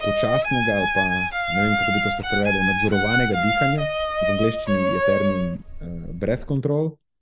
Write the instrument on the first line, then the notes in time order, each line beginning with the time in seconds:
violin
0.00 D#5
0.44 G#5
1.31 F5
2.23 F#5
2.44 G#5
2.91 F#5
3.33 F5
3.77 D#5
4.66 C#5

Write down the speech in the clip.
počasnega, ali pa ne vem, kako bi to sploh prevedel, nadzorovanega dihanja. V angleščini je termin uh, breath control,